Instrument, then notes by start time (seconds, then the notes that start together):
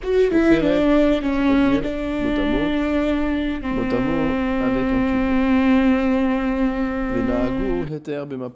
viola
0.02 F#4
0.30 E4
0.61 D4
1.21 C#4
1.82 D4
3.61 C4